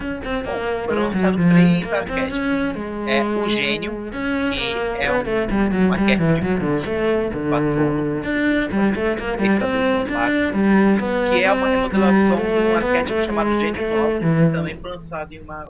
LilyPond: \new Staff \with { instrumentName = "cello" } { \time 4/4 \tempo 4 = 131 cis'8 c'8 ais4 gis8 fis8 f4 | ais8 c'8 cis'4 gis2~ | gis4 cis'4 ais4 b8 a8 | g8 fis8 g8 e8 fis8 d8 a4 |
d2 d'4 g8 a8 | ais8 g8 c'4 d'4 g4 | b4 c'4 g4 a4 | b8 a8 gis4 a4 e4 | }